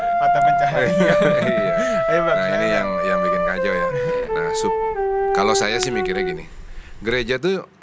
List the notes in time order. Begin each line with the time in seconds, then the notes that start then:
0.00 F5
0.72 D5
1.41 E5
2.82 D5
3.55 C5
3.89 B4
4.27 A4
4.94 G4
5.67 F#4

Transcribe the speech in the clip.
Mata pencahaya. iya. Ayo bang. Nah ini Bang. yang yang bikin kacau ya. Nah sub, kalau saya sih mikirnya gini, gereja tuh